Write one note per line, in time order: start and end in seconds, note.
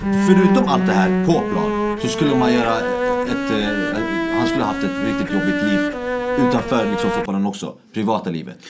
0.01 0.65 G3
0.65 1.31 F#3
1.32 1.97 G#3
1.97 2.63 A3
2.66 3.27 B3
3.27 3.60 C#4
3.63 3.95 D4
3.95 4.61 E4
4.61 5.27 C#4
5.28 5.92 D4
5.92 6.58 B3
6.59 7.25 A#3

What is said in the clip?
Förutom allt det här på plan så skulle man göra ett, eh, han skulle ha haft ett riktigt jobbigt liv utanför liksom fotbollen också, privata livet.